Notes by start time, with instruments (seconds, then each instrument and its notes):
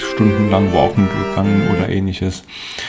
0.00 cello C4, viola E4, violin G4 C5
0.26 cello B3
0.46 cello A3, violin A4
0.67 viola F4, violin D5
0.93 cello G3, viola G4, violin A#4 E5
1.40 cello F3, viola C4, violin A4 F5